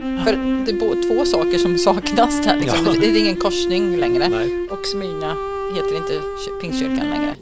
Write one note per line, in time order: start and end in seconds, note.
0.00 0.67 C4
0.67 2.00 F4
2.02 2.68 D4
2.70 3.35 E4
3.35 4.68 F4
4.68 6.68 G4
6.68 7.00 C4
7.00 7.33 D4